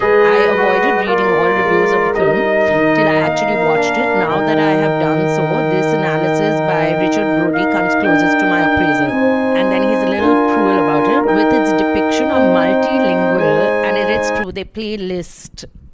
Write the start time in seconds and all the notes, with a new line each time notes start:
0.00 G#3 G#4 B4 D#5
0.57 F#4
1.06 A#3 F4 A#4 D5
1.63 G#3
2.14 G3 D#4 D#5
2.70 D#3
3.21 A#3 F5
3.74 D4
4.27 D#3 D#4 G5
6.97 D#4
7.52 F5
8.02 D4 G5
9.07 C4 C5 G#5
10.17 D4 F4 A#4
11.24 D#4 G5
12.30 C4 C5
13.35 G#3 G#5